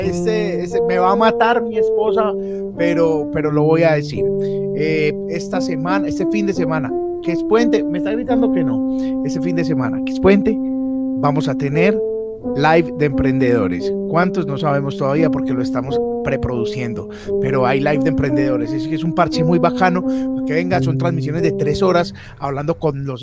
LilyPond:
\new Staff \with { instrumentName = "tuba" } { \time 4/4 \tempo 4 = 87 f4 ais4. a8 g4 | d'4 d4 g2 | c'8 d'8 e'8 c'8 f'8 e'8 d'4 | c'1~ |
c'4 a4 b4 c'4 | g2 c'4 ais4 | gis4 g4 c'8 d'8 dis'4 | b4 c'4 c4 g4 | }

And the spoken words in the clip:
este, me va a matar mi esposa, pero, pero lo voy a decir. Eh, esta semana, este fin de semana, que es puente, me está gritando que no, este fin de semana, que es puente, vamos a tener live de emprendedores. ¿Cuántos? No sabemos todavía porque lo estamos preproduciendo, pero hay live de emprendedores. Es que es un parche muy bacano para que venga. Son transmisiones de tres horas hablando con los